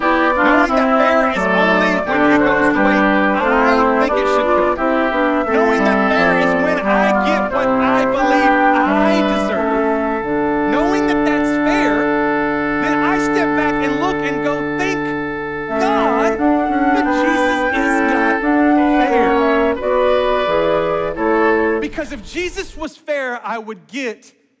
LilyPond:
<<
  \new Staff \with { instrumentName = "flute" } { \time 4/4 \tempo 4 = 88 d''4 e''4 d''4. c''8 | b'4 c''4 d''4 e''4~ | e''4 d''2 c''4 | g''4 e''2 fis''4~ |
fis''1~ | fis''2. e''4 | fis''4 g''2 fis''4~ | fis''8 e''8 d''2 cis''4 | }
  \new Staff \with { instrumentName = "oboe" } { \time 4/4 g'8 f'8 e'4 a'4 g'8 fis'8 | g'4 f'8 e'8 d'4 g'4 | a'2 g'8 f'8 e'4 | g'4 b'4 a'2~ |
a'1~ | a'1~ | a'4 b'4 a'4. b'8 | cis''4 b'2 a'4 | }
  \new Staff \with { instrumentName = "clarinet" } { \time 4/4 e'8 d'8 c'4 a4 d'4~ | d'4 c'4 g'8 f'8 e'8 d'8 | c'2 b4 c'4 | d'2 cis'4 d'4~ |
d'1~ | d'2. cis'4 | d'2 e'4 d'4 | cis'4 fis'4 gis'4 e'4 | }
  \new Staff \with { instrumentName = "bassoon" } { \time 4/4 b4 c'4 fis4 d4 | g4 a4 b4 c'8 b8 | a8 g8 f4 g4 c4 | b4 g4 a4 d4~ |
d1~ | d2. a4 | d'8 cis'8 b4 cis'4 d'4 | ais4 b4 e4 a4 | }
>>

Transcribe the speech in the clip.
knowing that fair is only when it goes the way I think it should go, knowing that fair is when I get what I believe I deserve, knowing that that's fair, then I step back and look and go, thank God that Jesus is not fair. Because if Jesus was fair, I would get